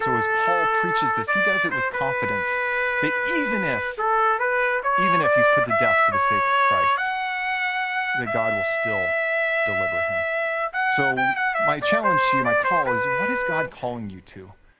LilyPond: \new Staff \with { instrumentName = "trumpet" } { \time 4/4 \tempo 4 = 140 a'2. d''4 | c''8 b'2.~ b'8~ | b'4~ b'16 a'4 b'4 cis''8.~ | cis''16 d''4 e''4 cis''4.~ cis''16~ |
cis''16 fis''2. e''8.~ | e''1~ | e''4 fis''4 g''8 fis''8 e''8 d''8 | c''4 d''8 c''8 b'2 | }